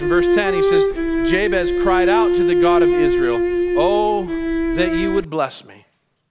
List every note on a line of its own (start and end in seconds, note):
0.00 0.43 F4
0.43 0.90 G4
0.95 1.42 E4
1.42 4.27 F4
4.27 5.23 E4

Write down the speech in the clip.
In verse 10, he says, Jabez cried out to the God of Israel, Oh, that you would bless me